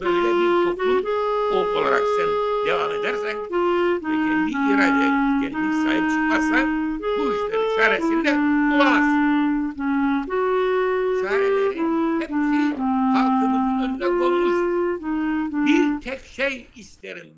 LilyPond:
\new Staff \with { instrumentName = "clarinet" } { \time 4/4 \tempo 4 = 120 f'4. fis'8 gis'2~ | gis'2. f'4 | dis'4 cis'2 dis'4~ | dis'2 gis'4 a'4 |
e'8 d'2. cis'8~ | cis'8 fis'2 g'4 e'8~ | e'8 d'4 c'2~ c'8 | f'2 dis'4 d'4 | }